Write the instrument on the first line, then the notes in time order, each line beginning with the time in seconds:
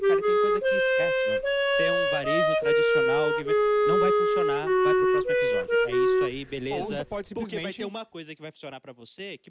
clarinet
0.00 G4
0.20 G#4
0.61 C5
1.42 C#5
2.23 D#5
2.62 A#4
3.45 G#4
4.62 F#4
5.24 B4
5.68 A#4
5.88 F#4